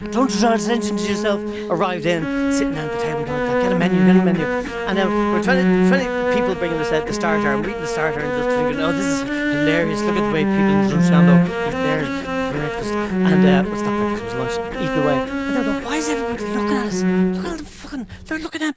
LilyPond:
\new Staff \with { instrumentName = "cello" } { \time 4/4 \tempo 4 = 110 gis1 | cis'4 ais4 b4 fis4 | b8 ais8 gis4 fis4 b4 | ais4 gis4 ais4 b4 |
cis'4 d'4 gis4 g4 | f4 ais8 c'8 cis'8 c'8 ais8 gis8 | fis4 gis4 ais4 c'4 | cis'4 ais4 gis4 fis4 | }